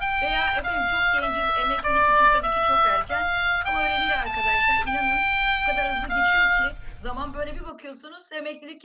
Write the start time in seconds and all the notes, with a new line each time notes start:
0.00 G5
0.63 F5
1.21 E5
1.83 D5
2.42 E5
3.09 F5
3.64 G5
4.25 A5
4.86 G5
6.09 F5